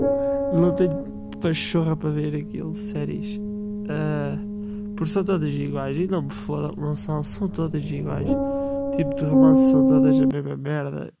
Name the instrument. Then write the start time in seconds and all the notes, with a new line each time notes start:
tuba
0.00 C#4
1.01 G#3
8.27 C#4
9.30 C4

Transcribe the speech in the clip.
não tenho pachorra para ver aquilo, séries. Uh, porque são todas iguais. E não me fodam, não são, são todas iguais. Tipo de romance são todas a mesma merda.